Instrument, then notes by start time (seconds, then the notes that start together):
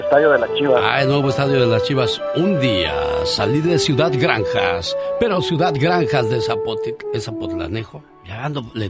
horn
0.00 D5
0.46 A4
0.95 D5
1.20 C#5
1.45 B4
1.93 A4
2.18 D5
2.40 C#5
2.88 B4
3.37 A4
3.65 G4
3.88 F#4
4.36 B4
4.83 C#5
5.32 F#4
5.55 G#4
5.79 A4
7.00 G#4
7.26 E4